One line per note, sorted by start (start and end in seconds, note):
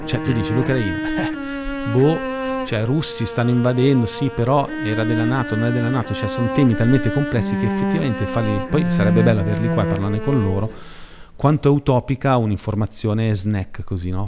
0.00 0.67 D#3
0.68 1.33 D#4
1.33 2.00 C#4
2.01 2.68 C4
2.69 4.68 A#3
4.68 5.33 D#4
5.33 6.00 D4
6.04 6.69 C4
6.69 7.35 D4
7.35 8.01 G3
8.01 8.68 C4
8.69 9.35 F3
9.35 10.02 E3
10.03 10.69 A3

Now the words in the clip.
Cioè tu dici l'Ucraina, eh, boh, cioè i russi stanno invadendo, sì, però era della Nato, non è della Nato, cioè sono temi talmente complessi che effettivamente farli, poi sarebbe bello averli qua e parlarne con loro quanto è utopica un'informazione snack così, no?